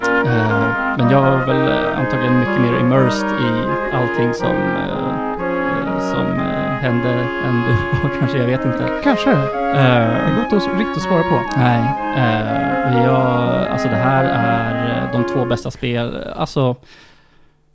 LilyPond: <<
  \new Staff \with { instrumentName = "flute" } { \time 4/4 \tempo 4 = 123 ais'2 dis''2 | c''4 cis''4 dis''8 cis''8 c''4 | ais'2 gis'4 cis''4 | dis''2 cis''2~ |
cis''4. dis''2 f''8 | fis''8 gis''2 ais''4 gis''8~ | gis''4 fis''8 f''2 dis''8~ | dis''4 f''4 dis''8 cis''4. | }
  \new Staff \with { instrumentName = "oboe" } { \time 4/4 f'8 fis'8 f'4 dis'8 f'8 g'4 | gis'2 ais'4. gis'8~ | gis'4 g'4 dis'4 gis'4 | ais'4 gis'2.~ |
gis'2 ais'8 c''4 cis''8~ | cis''8 dis''4 cis''2~ cis''8~ | cis''8 c''4 gis'4 ais'4. | gis'1 | }
  \new Staff \with { instrumentName = "clarinet" } { \time 4/4 cis'8 dis'8 cis'8 c'8 ais4 dis'4~ | dis'4 f'4 dis'4. f'16 fis'16 | f'4 dis'8 cis'8 c'4 cis'4~ | cis'4 c'4 f'2~ |
f'4. dis'4 gis'4.~ | gis'8 dis'4 f'4 fis'8 f'8 dis'8 | cis'8 dis'4 cis'2~ cis'8 | c'4 cis'4 c'4 f'4 | }
  \new Staff \with { instrumentName = "bassoon" } { \time 4/4 ais,4 ais8 gis8 g8 f8 dis4 | gis4 g8 f8 g4 gis4 | cis8 dis8 f4 gis,4 f4 | fis4 gis4 cis2~ |
cis8 cis'4 c'4 gis4 cis'8~ | cis'8 c'4 cis'4 fis4 gis8~ | gis4. cis'8 c'8 ais8 gis8 fis8 | gis8 fis8 f8 fis8 gis4 cis4 | }
>>